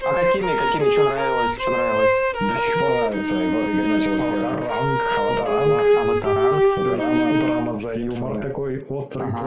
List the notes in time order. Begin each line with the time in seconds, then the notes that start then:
0.00 C5
0.41 A#4
0.79 G#4
1.17 A#4
1.58 C5
2.33 A#4
3.12 D#4
4.68 A#4
5.45 G#4
6.23 G4
6.98 D#4